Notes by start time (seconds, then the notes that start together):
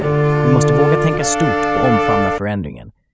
0.00 D3 F4 A4 D5
1.18 D4 A4 D5 F5